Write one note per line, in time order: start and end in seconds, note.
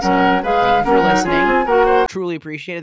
0.00 0.43 F#3
0.00 0.41 C#4
0.00 0.42 A#4
0.00 0.42 F#5
0.42 0.84 G#3
0.42 0.82 G#4
0.42 0.83 B4
0.42 0.84 F5
0.82 1.02 A#3
0.82 1.03 C#4
0.82 1.23 A#4
0.82 1.25 F#5
1.02 1.23 F#3
1.02 1.23 D#4
1.23 1.46 C#4
1.23 1.65 F4
1.23 1.65 G#4
1.23 1.67 G#5
1.46 1.65 C4
1.65 2.06 A#3
1.65 2.06 F#4
1.65 1.85 A#4
1.65 2.06 F#5
1.85 2.06 C5